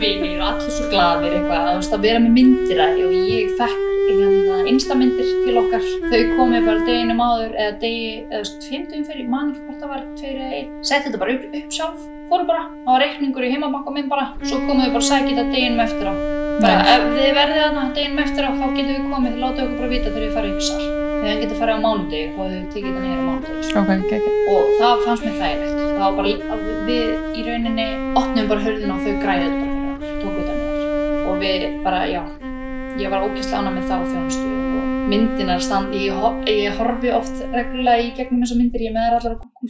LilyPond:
\new Staff \with { instrumentName = "viola" } { \time 4/4 \tempo 4 = 50 d'2 fis'4 g'4 | fis'4 e'4 d'2~ | d'1 | cis'4 d'2 cis'4 |
d'2. c'8 dis'8 | gis'4 d'4 dis'4 c'4 | cis'4 d'2 c'4~ | c'1 | }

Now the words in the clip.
vinir og allir svo gladir eitthvað, að, að vera með myndir að og ég fekk hérna instamyndir til okkar, þau komið bara deginum áður eða degi, eða fimmtugum fyrir, ég man ekki hvort það var tveir eða einn, setti þetta bara upp, upp sjálf, fóru bara, það var reikningur í heimabanka minn bara, svo komið þau bara þetta deginum eftir á, bara Nice. ef þið verðið þarna deginum eftir á, þá getum við komið, látið okkur bara vita þegar við farið upp í sal, þegar við getum farið á mánudegi, þá hefur við tekið þetta niður á mánudegi, sko. Ok, gekkja. og það fannst mér þægilegt. Það var bara, að við- í rauninni opnum bara hörðina og þau græði þetta bara fyrir okkur tóku þetta niður. Og við bara, já ég var ókvæslega ána með þá þjónustu og myndinar stand ég, ég horfi oft reglulega í gegnum þessar myndir ég með þær allar Google